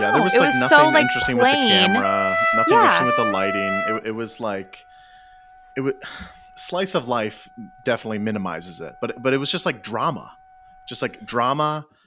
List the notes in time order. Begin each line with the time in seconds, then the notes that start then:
0.00 G5
0.65 F#5
1.38 G5
2.03 E5
2.69 D5
3.32 E5
3.98 F#5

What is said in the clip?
Yeah, there was it like was nothing so like interesting plain. with the camera, nothing Yeah. interesting with the lighting. It, it was like it was slice of life definitely minimizes it, but but it was just like drama, just like drama